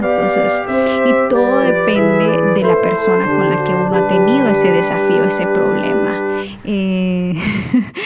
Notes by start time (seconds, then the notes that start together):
0.00 B3 G4 D5 F5
0.67 C4 C5 E5
1.31 G3 B4 D5
1.62 F3
1.95 E3 G#4 E5
2.27 D5
2.59 A3 E4 C5
2.94 A4
3.24 D3 D4 G4
3.57 F#4
3.89 G3 G4 B4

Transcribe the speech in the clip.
Entonces, y todo depende de la persona con la que uno ha tenido ese desafío, ese problema. Eh,